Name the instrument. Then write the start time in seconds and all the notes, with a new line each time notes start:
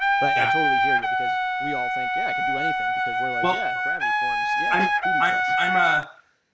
trumpet
0.00 G5
1.01 F#5
4.00 G#5
5.01 F#5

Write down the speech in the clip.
But I, yeah. I, totally hear you because we all think, yeah, I can do anything because we're like, well, yeah, gravity forms, yeah, I'm, BB I'm, I'm, a,